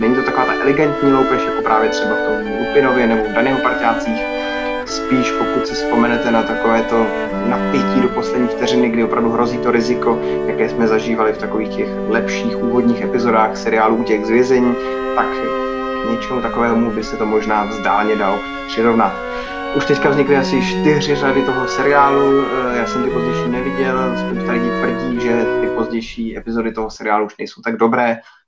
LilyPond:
<<
  \new Staff \with { instrumentName = "oboe" } { \time 4/4 \tempo 4 = 74 d''4 e''4 fis''4 g''4 | fis''4 g''4 e''4 fis''4~ | fis''4 e''4. d''4.~ | d''1~ |
d''2 dis''2~ | dis''4 f''2. | fis''4 ais''4 fis''4 dis''4 | e''8 dis''8 cis''8 b'8 cis''4 b'4 | }
  \new Staff \with { instrumentName = "viola" } { \time 4/4 a'1~ | a'4 b'4 a'2 | b'2 a'4 fis'4~ | fis'2 g'2~ |
g'4 b'4 c''2~ | c''4 cis''2.~ | cis''4. ais'8 b'8 cis''8 dis''8 cis''8 | b'2 ais'4 fis'4 | }
  \new Staff \with { instrumentName = "horn" } { \time 4/4 fis'4 e'4 d'4 cis'4 | d'2 e'4 d'4~ | d'2 cis'4 a4~ | a2 b2~ |
b4 g'2. | gis'1 | cis'4 fis'2. | gis'4 cis'8 dis'8 e'4 dis'4 | }
  \new Staff \with { instrumentName = "cello" } { \time 4/4 d'4 cis'4 b4 a4 | d'8 cis'8 b4 cis'4 d'8 cis'8 | b8 a8 g4 a4 d4~ | d2 g2~ |
g2 c'2 | gis4 cis'2~ cis'8 b8 | ais8 gis8 fis4 gis8 ais8 b8 ais8 | gis8 e8 fis2 b,4 | }
>>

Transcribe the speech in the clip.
Není to taková ta elegantní loupež, jako právě třeba v tom Lupinově nebo v daných parťácích, spíš pokud si vzpomenete na takové to napětí do poslední vteřiny, kdy opravdu hrozí to riziko, jaké jsme zažívali v takových těch lepších úvodních epizodách seriálu Útěk z vězení, tak k něčemu takovému by se to možná vzdáleně dalo přirovnat. Už teďka vznikly asi čtyři řady toho seriálu, eh, já jsem ty pozdější neviděl, spousta lidí tvrdí, že ty pozdější epizody toho seriálu už nejsou tak dobré,